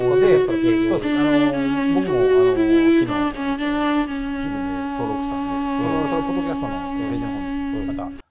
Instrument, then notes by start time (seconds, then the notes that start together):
viola
0.00 F#4
0.48 E4
1.03 D4
1.53 C#4
2.06 F#4
2.55 E4
3.07 D4
3.35 C#4
3.58 D4
4.07 C#4